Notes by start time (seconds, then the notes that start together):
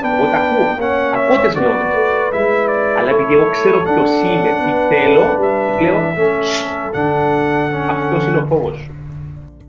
0.00 B3 D4 B4 G5
0.76 A#3 C#4 C#5 F#5
1.15 E5
1.54 B3 F#4 B4 D5
1.93 A3
2.32 G#3 E4 E5
2.67 D5
3.07 A3 A4 C#5
3.84 D4 F#5
4.22 C#4
4.59 B3 B4
5.03 A3
5.37 G3 E5
5.78 E3
6.15 A3 C#4 A4
6.93 D3 D4 F#5
7.70 C#4